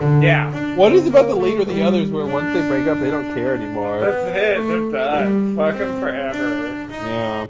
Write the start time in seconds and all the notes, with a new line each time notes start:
0.00 D3
0.53 D4
0.82 C4
1.10 A#3
1.38 A3
1.70 G3
2.26 D4
3.99 B3
4.54 A3
5.16 G3
5.72 C4
6.31 D4
6.89 D#4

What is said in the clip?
Yeah, What is about the leader of the others where once they break up, they don't care anymore? That's it. They're done. Fuck them forever. Yeah.